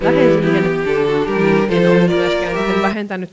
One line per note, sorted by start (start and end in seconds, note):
0.00 0.85 E3
0.00 0.42 G3
0.00 0.42 B3
0.00 0.41 E4
0.41 0.84 B3
0.41 0.63 E4
0.41 0.84 G4
0.67 1.07 G4
0.84 1.27 D3
0.84 1.67 D4
0.84 1.27 A4
1.07 1.25 F#4
1.25 1.68 G3
1.25 1.67 G4
1.25 1.69 A#4
1.67 2.10 F3
1.67 2.51 F4
1.67 2.07 A4
1.67 2.07 C5
2.07 2.54 A#3
2.07 2.92 A#4
2.07 2.50 D5
2.51 2.93 G3
2.51 2.93 G4
2.51 2.93 E5